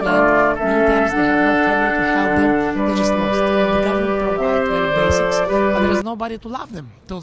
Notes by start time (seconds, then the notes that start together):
0.00 D3 A3 F4 D5
0.54 A3 C#4 A4 E5
1.10 D4 F#5
2.21 D3
2.74 G3 B4 D5
3.29 G4
4.36 C4 C5 E5
4.67 D5
4.92 F3 A4
5.46 G3 G4 B4
5.76 F4